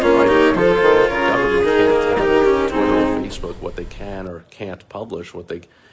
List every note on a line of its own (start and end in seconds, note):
0.00 0.53 A#3
0.00 0.27 C#4
0.00 0.27 F4
0.00 0.55 C#5
0.27 0.54 D#4
0.27 0.55 G4
0.53 0.81 F3
0.53 1.63 F4
0.53 1.09 A4
0.53 1.07 C5
0.81 1.08 D#3
1.07 1.63 C#3
1.07 1.36 A#4
1.07 1.61 C#5
1.36 2.17 G#4
1.63 2.71 D#3
1.63 1.90 D#4
1.63 2.72 A#4
1.90 2.17 A#3
2.18 2.45 D#4
2.18 2.71 G4
2.45 2.70 C#4
2.70 3.27 G#2
2.70 3.24 C4
2.70 3.25 D#4
2.70 3.26 G#4